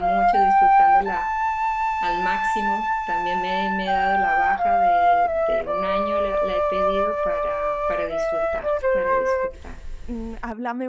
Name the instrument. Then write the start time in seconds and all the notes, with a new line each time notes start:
flute
0.00 F5
0.32 G5
1.04 A5
3.86 G5
4.57 F5
5.27 E5
5.65 D5
8.08 E5
8.62 D5
8.82 C5